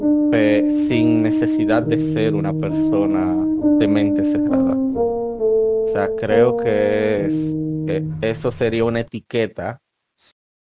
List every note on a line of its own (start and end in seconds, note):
0.00 0.90 D4
0.90 1.80 D#4
1.83 2.68 D#3
2.68 3.57 D#4
3.60 4.48 D4
4.48 4.93 C4
4.95 5.38 A#3
5.38 6.27 A3
6.28 7.17 A#3
7.17 8.06 D#3